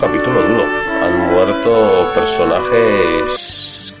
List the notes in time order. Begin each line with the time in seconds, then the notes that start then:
0.00 D4 F#4 A4 D5
0.85 C#4 E4 E5
1.29 B4
1.68 B3 A4 C#5 F#5
2.12 A3
2.53 B3 F#4 B4 D5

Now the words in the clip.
capítulo duro. Han muerto personajes